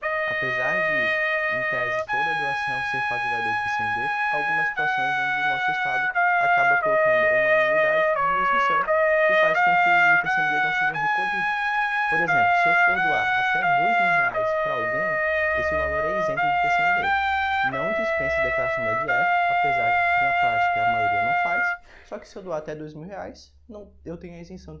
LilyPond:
\new Staff \with { instrumentName = "trumpet" } { \time 4/4 \tempo 4 = 88 dis''2. gis''4~ | gis''2. fis''4~ | fis''4 f''4 dis''2 | cis''4 dis''4 f''4 fis''4 |
gis''2 f''4 fis''4 | f''4 dis''2. | f''4 g''4 e''2 | f''1 | }